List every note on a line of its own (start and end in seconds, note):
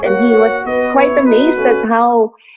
0.00 0.63 A#3
0.00 0.96 F#4
0.00 0.62 C#5
0.00 0.65 F#5
0.64 1.57 B3
0.64 1.25 B4
0.64 0.96 D#5
0.96 1.26 E4
0.96 1.25 C#5
1.25 1.56 D#4
1.25 1.85 F#4
1.25 1.85 B4
1.56 1.85 A3
1.56 1.85 C#4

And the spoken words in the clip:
And he was quite amazed at how,